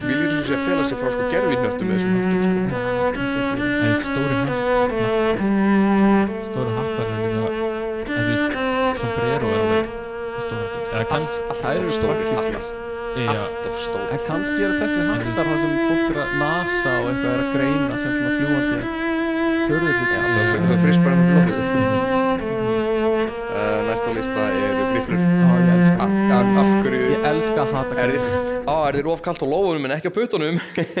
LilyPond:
\new Staff \with { instrumentName = "cello" } { \time 4/4 \tempo 4 = 67 d'8 cis'8 b4 fis4 b8 cis'8 | d'8 cis'8 b8 a8 g4 a4~ | a4 d'8 c'8 ais8 a8 ais4~ | ais4 a4 ais2 |
d'4 e'4 f'4 cis'4 | d'4 e'4 f'4 f4 | c'4 a4 ais4 c'4 | f4 g4 a4 b4 | }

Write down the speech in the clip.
Mér líður svo sé að fela sér frá sko gerfinöttum með þessum höttum sko. Já, það getur verið. En stóri hnatt, hnattar. Stóri hattar eru líka eða þú veist, sombrero er alveg stór hattur. Eða kannski Allt Þær eru stórir hattar. Já, Allt of stórir. En kannski eru þessir þú hattar þar sem fólk er að nasa og eitthvað er að greina sem svona fljúandi þau, þau frist bara með upp Næst á lista eru griflur Á, ég elska hverju Ég elska að hata á, er þið ofkalt á lófunum en ekki á putunum?